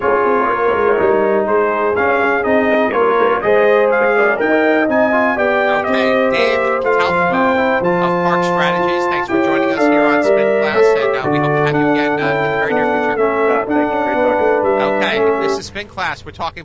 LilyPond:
<<
  \new Staff \with { instrumentName = "trumpet" } { \time 4/4 \tempo 4 = 123 cis''2. c''4 | f''4 dis''4 cis''4 dis''4 | f''4 g''4 gis''4 g''4 | dis''4 e''4 f''4 g''4 |
a''2. g''4 | f''4 e''2 d''4 | fis''4 g''4 fis''4 e''4 | fis''2 e''2 | }
  \new Staff \with { instrumentName = "horn" } { \time 4/4 gis'4 ais'2 gis'4~ | gis'2 ais'4 c''4~ | c''8 d''8 dis''2 d''4 | c''1~ |
c''2. cis''4 | d''2 cis''4 a'4~ | a'1~ | a'4 b'2 a'8 g'8 | }
  \new Staff \with { instrumentName = "trombone" } { \time 4/4 f'2 dis'2 | cis'4 dis'4 f'4 gis'4~ | gis'4 ais'4 dis'8 f'8 g'4~ | g'2 f'4. e'8 |
f'2. g'4 | a'4 ais'4 a'8 g'8 fis'4 | d'4 e'4 d'4 cis'4 | d'2. cis'4 | }
  \new Staff \with { instrumentName = "tuba" } { \time 4/4 cis'8 c'8 ais8 gis8 g4 gis4 | cis'4 c'4 ais4 gis4~ | gis4 dis'4 c'4 b4 | c'4 ais4 a8 f8 c'4 |
f2 f'4 e'4 | d'4 g4 a4 d4 | d'4 cis'4 b4 a4 | d'8 cis'8 b8 a8 g4 a4 | }
>>